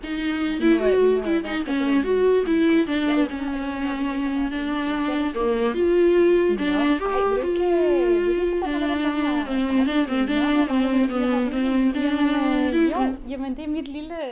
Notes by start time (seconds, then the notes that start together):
0.03 D#4
0.61 E4
0.79 F#4
1.25 E4
1.44 D#4
1.66 C#4
2.03 F#4
2.46 E4
2.86 D4
3.29 C#4
4.51 D4
5.34 A#3
5.74 F4
6.58 D4
6.99 G4
7.42 F4
8.65 D4
9.45 C4
9.86 D4
10.08 C4
10.27 D4
10.67 C4
11.09 B3
11.51 C4
11.94 D4
12.72 E4
12.95 C4